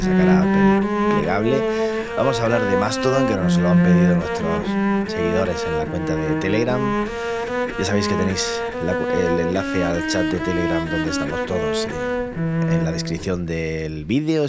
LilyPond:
\new Staff \with { instrumentName = "cello" } { \time 4/4 \tempo 4 = 146 fis4 g4 gis4 a4~ | a4 ais4 b4 c'4~ | c'16 f2 ais8 gis8 g8.~ | g16 a4 ais4 dis4.~ dis16~ |
dis16 gis4 ais4 b8 ais8 gis8.~ | gis16 ais4 b2 cis'8.~ | cis'16 dis'4 e'4~ e'16 dis'8 cis'8 b8 | a4 b4 e2 | }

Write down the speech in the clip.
sacará Apple plegable. Vamos a hablar de Mastodon, que nos lo han pedido nuestros seguidores en la cuenta de Telegram. Ya sabéis que tenéis el enlace al chat de Telegram donde estamos todos eh, en la descripción del vídeo